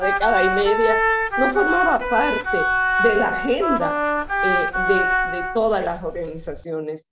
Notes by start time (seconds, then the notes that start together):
0.00 G4
0.20 F#4
0.64 A4
1.30 G4
1.54 F#4
2.00 B4
2.44 F#4
3.60 E4
3.79 D4
4.28 G4
4.72 F#4